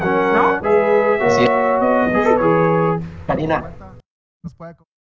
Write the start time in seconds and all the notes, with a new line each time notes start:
0.00 F#3 C#4 A#4 F#5
0.61 G#3 G#4 B4 E5
1.18 A#3 F#4 C#5
1.80 B3 D#5
2.09 G#4 B4
2.25 A4
2.36 E3 G#4 C#5